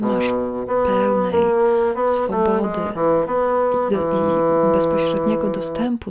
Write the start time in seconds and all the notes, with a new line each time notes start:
0.01 B2
0.67 B3
1.31 A#3
1.94 B3
2.31 A3
2.61 G#3
2.94 E3
3.26 B3
3.92 E3